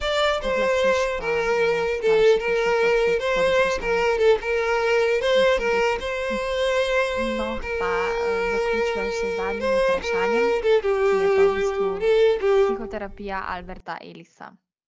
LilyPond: \new Staff \with { instrumentName = "violin" } { \time 4/4 \tempo 4 = 150 d''4 c''2 ais'4~ | ais'4 a'4 ais'2 | c''4. ais'4 a'8 ais'4~ | ais'4 c''4 ais'4 c''4~ |
c''2. ais'4~ | ais'1 | c''4 ais'4. a'8 g'4~ | g'2 a'4 g'4 | }